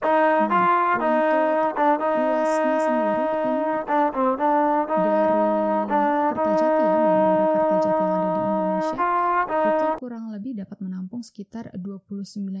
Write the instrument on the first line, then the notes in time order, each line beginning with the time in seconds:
trombone
0.03 D#4
0.50 F4
1.00 D#4
1.76 D4
1.99 D#4
3.88 D4
4.13 C4
4.38 D4
4.88 D#4
5.89 D4
6.35 D#4
8.97 F4
9.48 D#4